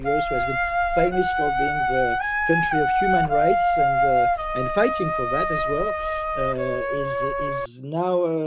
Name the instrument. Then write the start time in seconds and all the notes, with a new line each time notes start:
flute
0.03 F5
1.11 F#5
2.20 G#5
2.72 F#5
3.28 F5
4.36 D#5
6.57 C#5